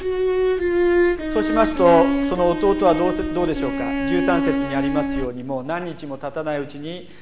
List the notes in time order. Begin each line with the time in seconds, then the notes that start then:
0.00 F#4
0.58 F4
1.18 D#4
1.74 C#4
2.36 D#4
3.53 C#4